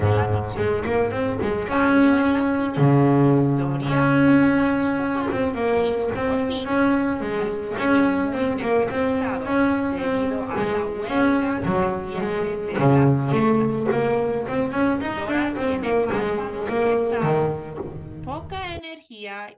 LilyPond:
\new Staff \with { instrumentName = "double bass" } { \time 4/4 \tempo 4 = 108 gis,4 gis8 ais8 c'8 gis8 cis'4~ | cis'4 cis2 cis'4~ | cis'4. c'8 ais4 c'4 | cis'4 gis4 cis'4 c'8 ais8 |
c'4 cis'4 c'4 gis4 | cis'4 fis4 gis4 cis4 | a4 ais4 c'8 cis'8 dis'8 d'8 | c'8 ais8 gis4 ais4 dis4 | }